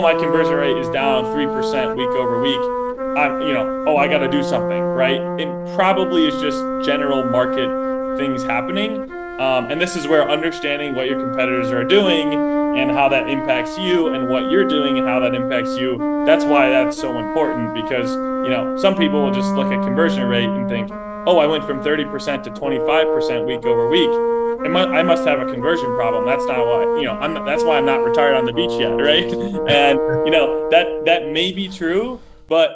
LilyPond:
\new Staff \with { instrumentName = "bassoon" } { \time 4/4 \tempo 4 = 61 e4 a4 b4 c'4 | f2 c'2~ | c'4~ c'16 f'2 c'8.~ | c'16 d'4 dis'4 c'4.~ c'16~ |
c'16 d'4 dis'4 c'4 g8.~ | g4~ g16 gis4.~ gis16 dis4 | ais4 c'4 b4 ais8 gis8 | ais4 ais,4 dis2 | }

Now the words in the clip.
my conversion rate is down three percent week over week. I'm, you know, oh, I got to do something, right? It probably is just general market things happening. Um, and this is where understanding what your competitors are doing and how that impacts you and what you're doing and how that impacts you. That's why that's so important because, you know, some people will just look at conversion rate and think, oh, I went from 30% to 25% week over week. I must have a conversion problem. That's not why, you know, I'm that's why I'm not retired on the beach yet, right? and you know that that may be true, but